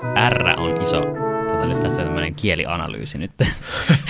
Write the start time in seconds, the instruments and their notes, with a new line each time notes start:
0.00 tuba B2, trombone D#4, horn F#4, trumpet B4
0.57 tuba E3, trombone B3, horn E4, trumpet G#4
0.87 tuba D3
1.14 tuba C#3, trombone A3, trumpet A4
1.73 tuba D3, trumpet F#4
2.02 horn D4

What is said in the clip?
R on iso, tota nyt Mhm. tästä tämmönen kielianalyysi nyt.